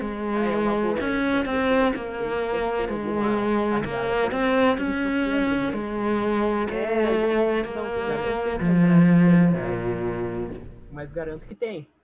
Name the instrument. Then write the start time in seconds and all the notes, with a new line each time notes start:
cello
0.00 G#3
1.00 C#4
1.45 C4
1.95 A#3
2.88 G#3
3.84 A#3
4.31 C4
4.77 C#4
5.73 G#3
6.69 A3
7.64 A#3
8.60 F3
9.54 A#2